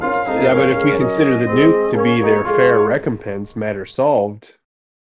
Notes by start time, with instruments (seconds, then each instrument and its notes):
0.00 tuba C#4, trombone F4, horn A#4, trumpet F5
0.26 tuba C4, trombone D#4, horn A4
0.47 tuba A#3, trombone C#4, horn A#4
0.75 tuba G#3
0.98 tuba F#3, trumpet D#5
1.44 trombone C4, horn G#4
1.51 tuba G#3
1.93 tuba A#3, trombone C#4, trumpet C#5
2.18 trombone D#4, horn G4
2.44 tuba G#3, trombone F4, horn G#4